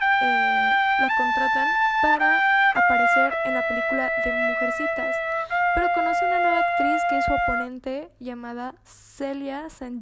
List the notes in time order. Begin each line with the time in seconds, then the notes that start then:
0.00 G5
1.09 A5
2.19 G5
2.74 F5
3.30 E5
5.49 F5